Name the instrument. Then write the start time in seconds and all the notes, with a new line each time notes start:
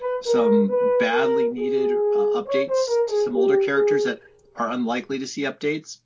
horn
0.00 B4
0.25 A#4
0.68 B4
1.11 A#4
1.57 G#4
2.45 C#5
2.68 C5
2.87 A#4
3.08 G#4
3.33 G4
3.73 G#4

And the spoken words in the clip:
some badly needed uh, updates to some older characters that are unlikely to see updates.